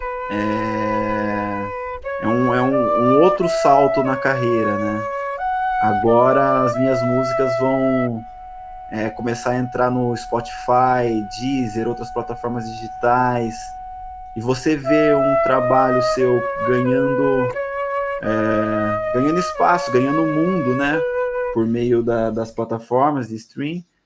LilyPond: \new Staff \with { instrumentName = "flute" } { \time 4/4 \tempo 4 = 89 b'2. cis''4 | d''4 e''4 cis''2 | fis''4 d''4 e''2 | fis''1~ |
fis''1~ | fis''2 e''4 dis''4 | cis''4 b'4 cis''4 dis''4~ | dis''4 cis''2 b'4 | }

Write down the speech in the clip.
é, é, um, é um, um outro salto na carreira, né? Agora as minhas músicas vão é, começar a entrar no Spotify, Deezer, outras plataformas digitais, e você vê um trabalho seu ganhando é, ganhando espaço, ganhando mundo, né? Por meio da, das plataformas de stream,